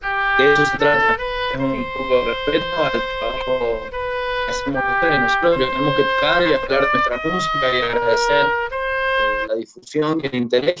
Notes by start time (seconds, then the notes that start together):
0.02 G4
0.79 A4
1.18 B4
1.59 C5
3.92 B4
4.74 G4
5.51 C5
6.71 D5
7.12 D#5
7.91 A#4
8.70 C5